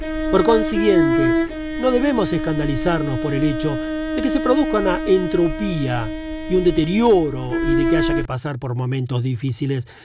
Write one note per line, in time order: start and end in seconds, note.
0.00 0.73 D#4
0.73 1.48 E4
1.49 7.49 D#4
7.50 8.25 E4